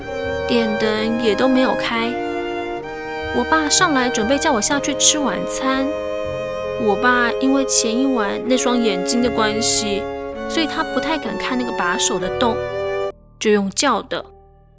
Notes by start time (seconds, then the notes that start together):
0.00 C4 A#4 C#5 G5
0.49 A#3
0.95 C4 D#4 C5 G#5
1.89 D4 F4 A#4 F5
2.82 D#4 G5
3.78 D#3
4.70 G#3 C5 D#5
6.60 G#4
8.48 C#4 C#5 F5
10.32 A3 C#4 F#5
10.77 G#3
11.26 F#3 F#4 A5
12.20 B3 B4 D5
12.68 G4